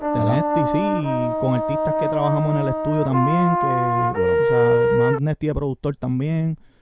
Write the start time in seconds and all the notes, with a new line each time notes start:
0.00 D4
1.03 D#4
3.12 F4
4.14 A#4